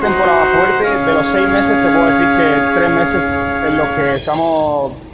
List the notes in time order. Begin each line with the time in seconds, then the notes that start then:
0.00 D#4 F#4 C5 F#5
0.82 C#4 G#4 C#5 F5